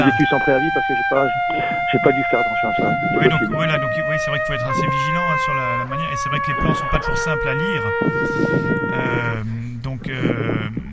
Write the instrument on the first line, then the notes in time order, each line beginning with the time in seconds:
trumpet
0.00 G5
1.15 F5
3.50 D#5
4.68 C5
5.88 C#5
7.03 A#4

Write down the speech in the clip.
j'ai vécu sans préavis parce que j'ai pas j'ai pas dû faire attention à ça. Oui, donc voilà, donc oui, c'est vrai qu'il faut être assez vigilant hein, sur la, la manière, et c'est vrai que les plans sont pas toujours simples à lire. Euh, donc euh,